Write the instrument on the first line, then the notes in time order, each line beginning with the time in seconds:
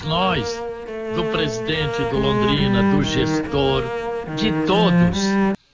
cello
0.01 A#3
0.86 A3
1.72 A#3
2.14 G#3
2.59 G3
3.02 D#3
3.46 A#3
4.26 D#3
4.73 F3
5.12 G3